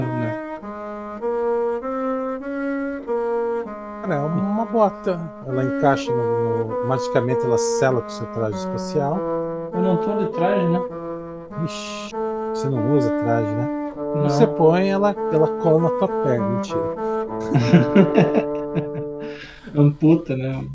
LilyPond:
\new Staff \with { instrumentName = "bassoon" } { \time 4/4 \tempo 4 = 99 dis'4 gis4 ais4 c'4 | cis'4 ais4 gis2~ | gis4 cis'4 ais4 b4 | ais4 gis4 fis4 e4 |
a4 b4 e4 gis4 | a4 d'2 d4~ | d4 a4 b8 a8 g8 e8 | a8 a,8 d2. | }